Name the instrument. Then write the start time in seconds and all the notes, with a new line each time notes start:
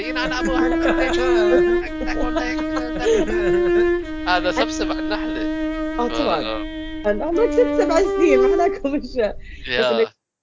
viola
0.00 D#4
0.38 E4
1.10 F4
1.85 D#4
3.30 F4
4.02 D#4
7.33 D4
8.04 G4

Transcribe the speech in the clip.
ينعن ابوها هيك. هذا سبسب على النحله آه طبعا. عمرك ست سبع سنين ما حلاكم مش إنك-